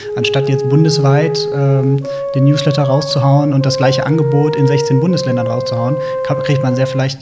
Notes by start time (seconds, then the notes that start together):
0.00 G#4
2.01 C#5
3.57 C5
4.07 A#4
5.07 C5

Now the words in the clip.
Anstatt jetzt bundesweit ähm, den Newsletter rauszuhauen und das gleiche Angebot in 16 Bundesländern rauszuhauen, kriegt man sehr vielleicht,